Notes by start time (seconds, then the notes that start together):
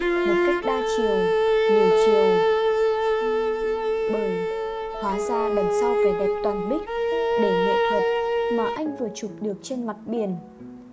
0.00 F4
0.62 A4
5.11 G#4
6.86 A#4